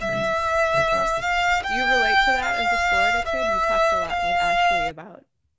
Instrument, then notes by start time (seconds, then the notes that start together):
violin
0.00 E5
1.21 F5
1.63 G5
2.42 F5
3.25 E5
4.09 F5